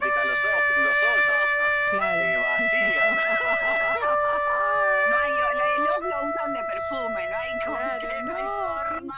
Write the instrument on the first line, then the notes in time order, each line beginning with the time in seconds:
trumpet
0.00 D5
2.00 E5
4.01 D5
6.00 E5